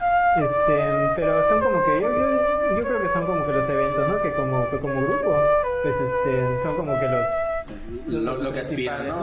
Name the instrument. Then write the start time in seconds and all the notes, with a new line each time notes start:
flute
0.00 F5
0.40 D5
0.77 D#5
1.20 D5
1.60 C5
2.00 D5
2.82 C#5
3.20 D5
4.84 C#5
5.22 D5
5.62 B4
6.85 E5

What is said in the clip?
Este, pero son como que, yo, yo, yo creo que son como que los eventos, ¿no? Que como, que como grupo, pues este, son como que los... Lo- lo que aspiran, ¿no?